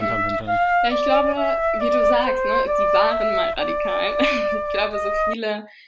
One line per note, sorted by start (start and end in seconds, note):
0.00 0.42 E5
0.46 0.90 F5
0.90 1.34 D5
1.36 1.79 E5
1.79 2.24 D5
2.25 2.66 C5
2.66 3.10 D5
3.11 3.55 E5
3.58 4.91 D5
4.91 5.34 D#5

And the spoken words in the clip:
unterm Hintern. Ja, ich glaube, wie du sagst, ne, die waren mal radikal. Ich glaube, so viele